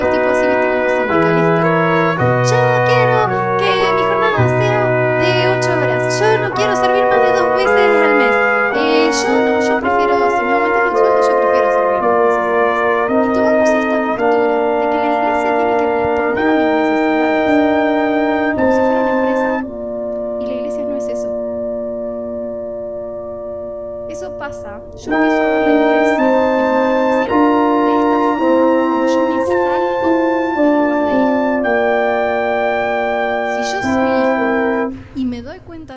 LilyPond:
<<
  \new Staff \with { instrumentName = "trumpet" } { \time 4/4 \tempo 4 = 55 b'4. cis''8 dis''4 cis''4 | b'2 dis''4 f''4 | fis''4 f''4 dis''4 d''4 | dis''4 f''2 g''4~ |
g''4 a''4 ais''2~ | ais''2. g''4 | a''4 ais''2 a''4~ | a''4 g''2. | }
  \new Staff \with { instrumentName = "horn" } { \time 4/4 fis'4 gis'8 ais'8 b'4 ais'4 | fis'2 b'2 | ais'4 gis'8 ais'8 c''4 ais'4~ | ais'8 a'8 ais'2.~ |
ais'4 c''4 d''2~ | d''2. ais'4 | c''4 ais'4 c''2 | d''2. c''8 ais'8 | }
  \new Staff \with { instrumentName = "trombone" } { \time 4/4 dis'4 e'4 fis'4. e'8 | dis'2 fis'4 gis'4 | cis'8 dis'8 f'2. | dis'4 d'2 dis'4~ |
dis'2 f'2~ | f'2. dis'4~ | dis'4 f'4 c'4 f'4~ | f'2. e'4 | }
  \new Staff \with { instrumentName = "tuba" } { \time 4/4 b4 e4 b,4 fis4 | b,2 b8 ais8 gis4 | ais8 c'8 cis'4 a4 ais4 | c'4 ais2 dis'4 |
d'4 c'4 ais2~ | ais2. dis'8 d'8 | c'4 d'4 e'4 f'8 e'8 | d'8 c'8 ais2 c'4 | }
>>